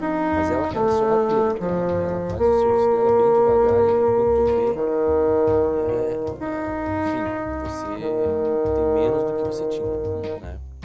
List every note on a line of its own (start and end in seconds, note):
0.00 0.74 D#4
0.74 1.54 A3
1.60 2.37 F3
2.37 4.75 A#3
4.75 6.35 D#3
6.40 7.99 D#4
7.99 10.38 D#3